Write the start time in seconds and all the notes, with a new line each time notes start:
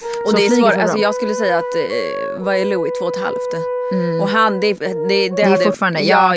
0.01 A#4
0.95 B4
1.89 C#5
2.40 B4
4.82 A#4
5.30 C#5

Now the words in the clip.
Och Så det är var alltså, jag skulle säga att eh, vad är Louis, två och ett halvt? Och han, det, det, det, det är hade, fortfarande- ja.